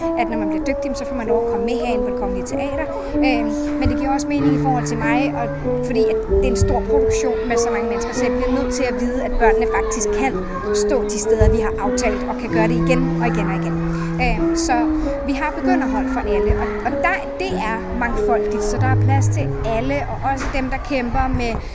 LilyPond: \new Staff \with { instrumentName = "tuba" } { \time 4/4 \tempo 4 = 96 e'8 dis'8 cis'4 ais4 b4 | cis'4 d'2 d4 | d'8 cis'8 b8 a8 g4 a4 | ais4 b2 a4 |
gis8 fis8 gis4 a4 b4 | e2. e'8 dis'8 | cis'4 c'4 gis4 cis'4 | fis4 gis4 gis,4 cis4 | }